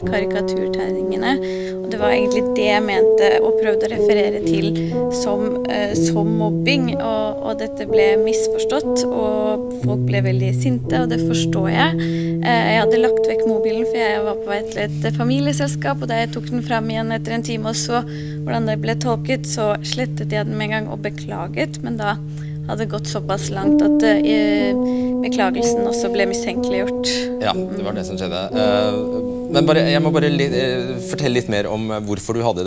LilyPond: \new Staff \with { instrumentName = "tuba" } { \time 4/4 \tempo 4 = 61 fis2 b4 a4 | gis8 e8 b4 e4 cis'4 | a4 b4 b,4 e4~ | e4 a2 d4~ |
d1~ | d1 | d'4 b4 ais4 b4 | fis4 b4 e4 fis4 | }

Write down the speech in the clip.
karikaturtegningene. Og det var egentlig det jeg mente og prøvde å referere til som, eh, som mobbing. Og, og, dette ble misforstått, og folk ble veldig sinte, og det forstår jeg. Eh, jeg hadde lagt vekk mobilen, for jeg var på vei til et familieselskap, og da jeg tok den fram igjen etter en time og så hvordan det ble tolket, så slettet jeg den med en gang og beklaget, men da hadde gått såpass langt at uh, beklagelsen også ble mistenkeliggjort. Ja, det var det som skjedde. Uh, men bare, jeg må bare uh, fortelle litt mer om hvorfor du hadde